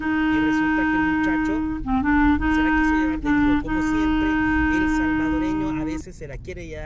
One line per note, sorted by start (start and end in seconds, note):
0.00 1.80 D#4
1.83 2.02 C4
2.02 2.38 D4
2.38 3.18 D#4
3.22 3.62 D4
3.64 6.01 D#4